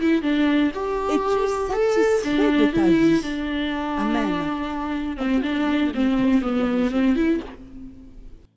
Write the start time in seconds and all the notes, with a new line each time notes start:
0.00 E4
0.22 D4
0.74 G4
1.72 A4
2.23 D4
2.73 E4
3.22 D4
5.16 C4
5.42 D4
5.94 C4
6.41 B3
6.90 C4
7.15 E4